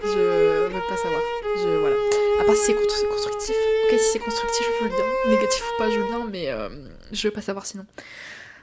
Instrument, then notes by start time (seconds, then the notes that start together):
violin
0.00 G#4
0.72 A#4
1.42 G#4
3.46 A4
4.20 A#4
4.90 C5
5.59 A#4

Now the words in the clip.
Je veux pas savoir. Je voilà. À part si c'est constructif. Ok, si c'est constructif, je veux bien. Négatif ou pas, je veux bien, mais euh, je veux pas savoir sinon.